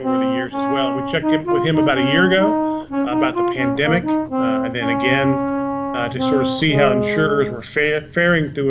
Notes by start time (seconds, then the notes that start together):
0.00 C4
0.48 C#4
1.20 D#4
1.44 F4
1.71 D#4
1.91 C#4
2.37 D#4
2.88 C#4
3.09 D#4
3.32 F4
3.54 C#4
3.81 A#3
4.03 D#4
4.28 C4
4.77 C#4
6.15 C4
6.65 G#3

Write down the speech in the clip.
over the years as well. We checked in with him about a year ago uh, about the pandemic, uh, and then again uh, to sort of see how insurers were fa- faring through